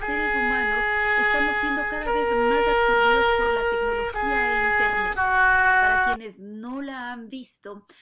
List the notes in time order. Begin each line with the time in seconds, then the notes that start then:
0.00 G#4
2.05 A#4
4.13 G#4
5.15 F#4